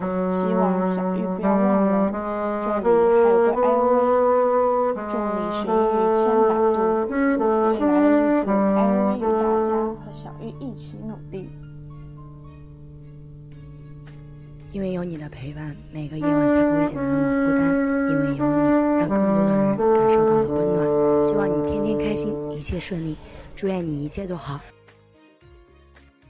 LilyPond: \new Staff \with { instrumentName = "bassoon" } { \time 4/4 \tempo 4 = 85 fis2 g4 gis4 | ais4 b2 gis4 | a2 cis'8 a8 d'4 | g4 a4 d2~ |
d1~ | d2. d'4 | cis'2 d'4 g4 | a4 d2. | }